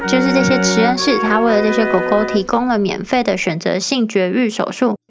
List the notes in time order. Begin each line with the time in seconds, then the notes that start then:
0.00 F#3 C#4 A#4 F#5
0.95 A#3 F#4 C#5
1.47 B3 B4 D#5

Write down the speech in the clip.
就是这些实验室，它为了这些狗狗提供了免费的选择性绝育手术。